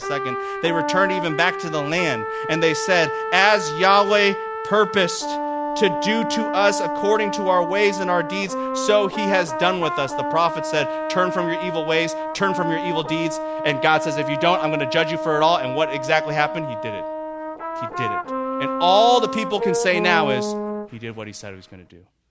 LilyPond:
\new Staff \with { instrumentName = "trombone" } { \time 4/4 \tempo 4 = 92 g'4 d'4 g'4 a'4~ | a'1 | d'1~ | d'4 c'4 d'8 dis'8 f'8 d'8 |
dis'2. d'4 | dis'1~ | dis'2. e'8 f'8 | c'2 ais8 gis4. | }